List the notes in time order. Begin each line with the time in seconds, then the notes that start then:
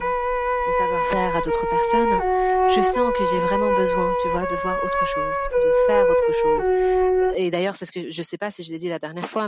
0.00 B4
1.46 A#4
2.19 F#4
2.93 B4
4.40 C#5
5.51 B4
6.21 A#4
6.58 F#4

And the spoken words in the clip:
mon savoir-faire à d'autres personnes, je sens que j'ai vraiment besoin, tu vois, de voir autre chose, de faire autre chose. Et d'ailleurs, c'est ce que je sais pas si je l'ai dit la dernière fois,